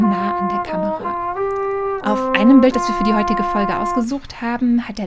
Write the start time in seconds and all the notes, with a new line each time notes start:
0.00 F4
0.66 D#4
1.03 F4
1.35 G4
2.02 C4
2.70 F4